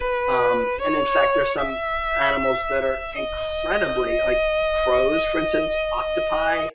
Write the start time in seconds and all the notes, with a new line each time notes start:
0.00 B4
0.79 C#5
1.57 E5
3.15 D#5